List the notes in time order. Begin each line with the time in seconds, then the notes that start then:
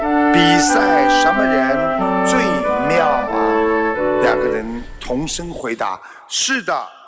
0.00 D4 A4 F#5
0.66 B3 G4 G5
1.33 C4 E5
1.97 F#3 A4 D5
2.62 G#3 B3 B4
3.26 A3 E4 A4 C#5
3.94 D3 F#4 B4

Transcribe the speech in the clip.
比赛什么人最妙啊？两个人同声回答：“是的，